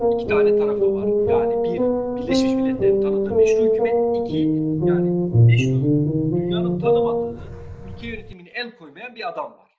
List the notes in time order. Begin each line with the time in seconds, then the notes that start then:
0.00 A#3
0.27 G#3
0.77 G3
1.01 G#3
1.27 A#3
1.77 B3
2.28 C4
2.79 G3
3.30 A3
3.78 A#3
4.29 D#3
4.80 F3
5.33 A#2
5.57 C3
5.81 D3
6.05 D#3
6.30 F3
6.82 A#3